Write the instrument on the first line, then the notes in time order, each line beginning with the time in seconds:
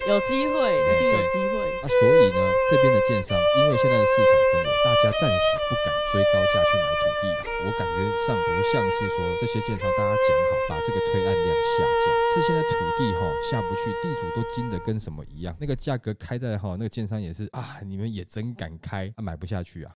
violin
0.00 C5
1.88 B4
2.30 C5
3.29 D5
3.72 C5
4.64 D5
5.12 D#5
5.58 D5
7.45 A#4
9.79 C5
10.70 A#4